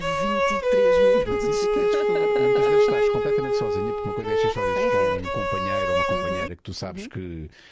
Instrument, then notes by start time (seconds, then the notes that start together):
violin
0.00 C#5
0.62 B4
1.25 G#4
4.23 A4
4.55 B4
5.24 C#5